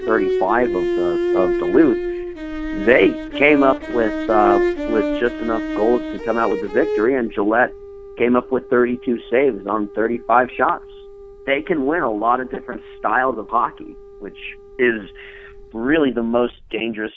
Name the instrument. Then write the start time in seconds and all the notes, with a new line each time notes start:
viola
0.00 F#4
0.47 F4
2.35 D#4
3.32 D4
3.81 D#4
4.29 F4
4.76 D4
5.24 D#4
6.18 A#4
6.68 G#4
7.15 G4